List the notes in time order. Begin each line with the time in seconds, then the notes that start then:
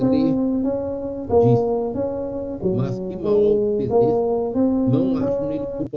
0.00 C4
0.63 C#4
1.29 A#3
1.94 C#4
2.62 F#3
3.23 G#3
3.90 A#3
4.54 C4
5.20 C#4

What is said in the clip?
lhe disse: Mas que mal fez este? Não acho nele culpa